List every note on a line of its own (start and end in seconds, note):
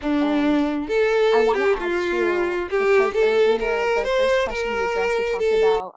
0.01 0.88 D4
0.88 1.54 A4
1.54 1.76 G4
1.79 2.69 F4
2.69 3.14 G4
3.14 3.58 A4
3.59 4.03 A#4
4.03 4.48 C5
4.49 5.38 A#4
5.38 5.80 A4